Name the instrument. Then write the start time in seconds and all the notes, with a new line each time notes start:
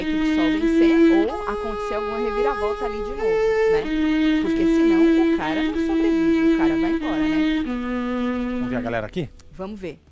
viola
0.00 D#4
0.61 E4
1.29 G#4
3.18 A4
3.84 D#4
4.44 E4
5.41 D#4
5.74 E4
7.01 D#4
7.65 B3